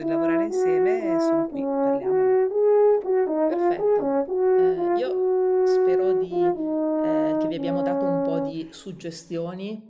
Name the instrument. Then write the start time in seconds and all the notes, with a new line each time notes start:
horn
0.00 E4
0.49 F#4
0.99 E4
1.51 C#4
2.01 F#4
2.50 G#4
3.04 F#4
3.27 D#4
3.51 F4
3.78 G#4
4.00 C#4
4.27 F#4
4.76 F4
5.02 F#4
6.30 F4
6.54 D#4
7.54 C#4